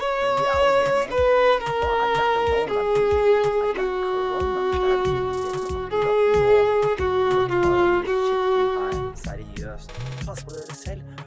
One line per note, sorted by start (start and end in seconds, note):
0.00 1.07 C#5
1.11 1.60 B4
1.60 2.67 A#4
2.68 3.75 G#4
3.76 5.90 F#4
5.90 6.97 G#4
6.98 7.49 F#4
7.49 8.03 F4
8.06 9.13 F#4